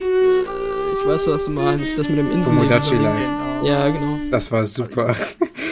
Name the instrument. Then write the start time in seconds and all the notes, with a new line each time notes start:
viola
0.01 F#4
0.45 G4
1.57 F4
1.78 D#4
2.01 D4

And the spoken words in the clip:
Äh, ich weiß, was du meinst, das mit dem. Tomodachi Live. Genau. Ja, genau. Das war super.